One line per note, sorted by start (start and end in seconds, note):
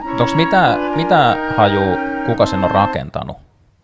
0.00 0.61 C#4
0.00 0.62 E4
0.00 0.59 A#5
0.07 0.63 C#5
0.62 1.19 D4
0.62 1.22 F4
0.62 0.90 B4
0.62 1.19 G#5
0.90 2.37 A#4
1.19 1.78 D#4
1.19 2.96 D#4
1.19 2.37 G5
1.80 2.38 C#4
2.38 2.96 C4
2.38 2.96 C5
2.38 2.96 A5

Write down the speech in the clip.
Onko mitä, mitä haju, kuka sen on rakentanut?